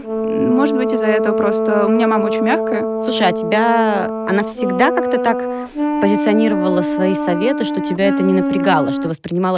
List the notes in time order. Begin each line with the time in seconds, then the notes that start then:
0.00 A3
4.54 B3
5.72 D4
7.97 C#4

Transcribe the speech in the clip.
Может быть, из-за этого просто... У меня мама очень мягкая. Слушай, а тебя она всегда как-то так позиционировала свои советы, что тебя это не напрягало, что воспринимала